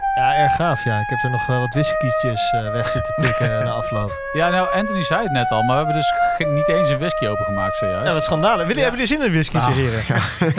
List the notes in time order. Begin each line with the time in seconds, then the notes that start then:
0.00 G5
0.61 G#5
1.73 D#5
2.33 F5
2.62 D#5
4.07 C#5
5.23 F#5
5.81 F5
6.40 D5
6.99 D#5